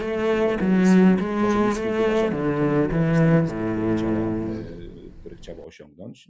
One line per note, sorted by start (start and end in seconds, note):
0.00 0.58 A3
0.60 1.18 F#3
1.19 1.75 G#3
1.75 2.32 A3
2.32 2.89 D3
2.91 3.48 E3
3.48 4.63 A2